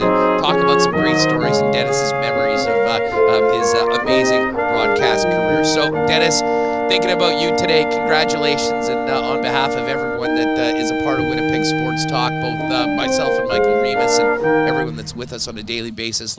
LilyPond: <<
  \new Staff \with { instrumentName = "trumpet" } { \time 4/4 \tempo 4 = 129 gis'4 cis''4 dis''4 f''4~ | f''2.~ f''8. cis''16~ | cis''16 d''8 dis''4 f''4 g''4~ g''16~ | g''8. f''2.~ f''16~ |
f''1~ | f''2 g''2~ | g''1~ | g''4 f''2 g''4 | }
  \new Staff \with { instrumentName = "horn" } { \time 4/4 dis'4 gis'4 ais'8 c''8 cis''4~ | cis''2~ cis''8. c''4 ais'16~ | ais'8. g'4 ais'2~ ais'16~ | ais'1~ |
ais'1~ | ais'1~ | ais'1 | c''2 ais'2 | }
  \new Staff \with { instrumentName = "trombone" } { \time 4/4 c'4 cis'4 fis4 gis4 | gis'4.~ gis'16 ais'4 f'4~ f'16~ | f'8. dis'4 d'4 dis'4~ dis'16~ | dis'8. d'2.~ d'16~ |
d'1~ | d'2 dis'2~ | dis'1~ | dis'2 d'4 ais4 | }
  \new Staff \with { instrumentName = "tuba" } { \time 4/4 fis4 f4 dis4 cis4~ | cis4 cis'8 c'16 ais4 a4 ais16~ | ais8. c'4 ais8 gis8 g8 f8 dis16~ | dis8. ais2.~ ais16~ |
ais1~ | ais2 dis'2 | dis2. dis'8 d'8 | c'8 ais8 gis4 ais4 dis4 | }
>>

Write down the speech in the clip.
and talk about some great stories and Dennis's memories of uh, um, his uh, amazing broadcast career. So, Dennis, thinking about you today. Congratulations, and uh, on behalf of everyone that uh, is a part of Winnipeg Sports Talk, both uh, myself and Michael Remis, and everyone that's with us on a daily basis,